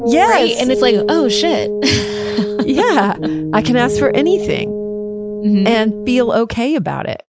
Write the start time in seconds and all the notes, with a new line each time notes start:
0.00 A#3
0.65 G#3
3.16 D#3
3.77 G#3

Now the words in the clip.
Yes. Right? And it's like, oh shit. yeah, I can ask for anything mm-hmm. and feel okay about it.